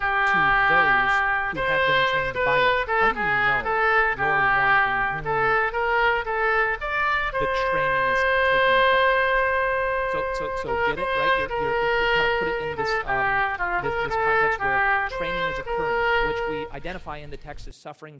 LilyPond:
\new Staff \with { instrumentName = "oboe" } { \time 4/4 \tempo 4 = 115 g'2. c''4~ | c''8 b'4 a'8 gis'4 a'4 | g'2 a'4 ais'4 | a'4 d''4 c''2~ |
c''1~ | c''8 ais'8 c''4 ais'2~ | ais'8 a'8 g'4 f'8 ais'8 a'4 | g'4 c''4 ais'2 | }